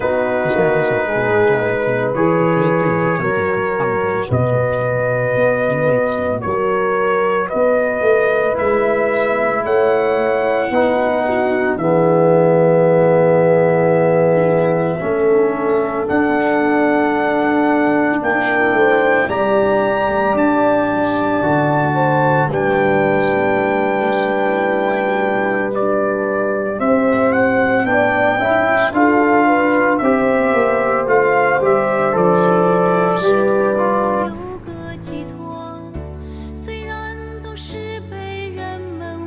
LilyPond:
<<
  \new Staff \with { instrumentName = "trumpet" } { \time 4/4 \tempo 4 = 56 b'2 cis''2 | dis''2 cis''4 dis''4 | e''4 fis''2 e''4~ | e''2. fis''4~ |
fis''4 g''4 ais''4 a''4~ | a''4 g''2. | d''4 e''8 fis''8 g''4 f''4 | e''4 f''8 e''8 d''2 | }
  \new Staff \with { instrumentName = "horn" } { \time 4/4 fis'4 gis'8 b'4. ais'4 | b'2 ais'4 b'4~ | b'4 cis''4 b'8 fis'8 gis'4~ | gis'2 a'2~ |
a'4 ais'8 c''8 d''2~ | d''8 c''8 b'2.~ | b'4 c''4 d''8 e''8 a'8 b'8 | c''2. b'4 | }
  \new Staff \with { instrumentName = "trombone" } { \time 4/4 dis'2 gis'4 fis'4~ | fis'1 | e'2 dis'4 b4~ | b2 cis'4 d'4~ |
d'2 g'2 | fis'4 d'2. | g'2 d'8 e'8 f'4 | g'4 f'8 g'8 a'4 g'8 f'8 | }
  \new Staff \with { instrumentName = "tuba" } { \time 4/4 b8 ais8 gis4 e4 fis4 | b,4 b4 fis4 b8 a8 | gis4 a4 b4 e4~ | e2 a4 d'4~ |
d'4 ais8 a8 g4 d'4 | d4 g2.~ | g4 c'4 b8 cis'8 d'4 | c'8 ais8 a8 g8 f4 g4 | }
>>